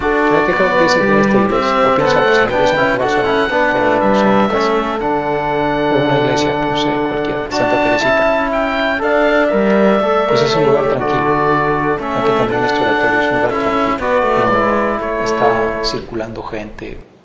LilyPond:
<<
  \new Staff \with { instrumentName = "oboe" } { \time 4/4 \tempo 4 = 120 d''2. e''4 | fis''4 g''4 fis''2 | e''2 fis''2~ | fis''2. a''4~ |
a''4 g''4 f''4 e''4~ | e''2 d''2 | e''4 fis''2 e''4 | d''2 cis''2 | }
  \new Staff \with { instrumentName = "horn" } { \time 4/4 a'4 b'2 c''4~ | c''4 b'4 a'4 b'4~ | b'4 a'2.~ | a'2. d''4 |
e''2 d''2~ | d''4 cis''4 a'2~ | a'1 | b'2 a'2 | }
  \new Staff \with { instrumentName = "trombone" } { \time 4/4 fis'2 g'2 | a'4 d'8 e'8 fis'8 e'8 d'4~ | d'4 cis'4 d'2~ | d'2. fis'4 |
e'2 a'4 ais'4 | a'8 ais'8 a'8 g'8 fis'2 | cis'4 d'2 e'4 | fis'4 e'2. | }
  \new Staff \with { instrumentName = "cello" } { \time 4/4 d'4 b4 g4 c'4 | b8 a8 b8 cis'8 d'8 cis'8 b8 a8 | g4 a4 d2~ | d2. d'4 |
cis'2 d'4 g4 | a2 d2 | a4 d'2 cis'4 | b8 a8 gis4 a2 | }
>>